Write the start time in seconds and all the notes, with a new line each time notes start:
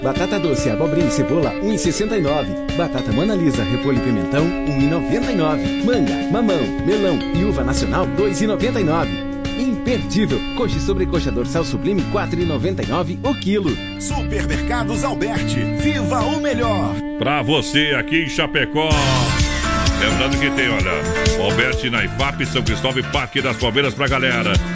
0.00 D4
2.06 C#4
13.74 D4
19.83 C#4
20.87 A3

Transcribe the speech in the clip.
Batata doce, abobrinha e cebola 1,69. Batata Mona Lisa, repolho e pimentão 1,99. Manga, mamão, melão e uva nacional 2,99. Imperdível. Coxa e sobrecoxa dorsal sublime 4,99 o quilo. Supermercados Alberti. Viva o melhor. Pra você aqui em Chapecó. Lembrando que tem, olha, Alberti na IFAP, São Cristóvão e Parque das Palmeiras pra galera.